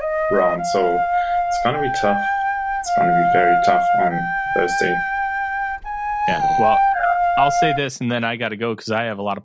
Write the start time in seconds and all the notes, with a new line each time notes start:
0.00 D#5
0.57 F5
1.72 G5
2.85 F5
4.09 G5
5.84 G#5
6.40 G5
6.94 F5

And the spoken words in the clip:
round, so it's gonna be tough. It's gonna be very tough on Thursday. Yeah. Well, I'll say this, and then I got to go because I have a lot of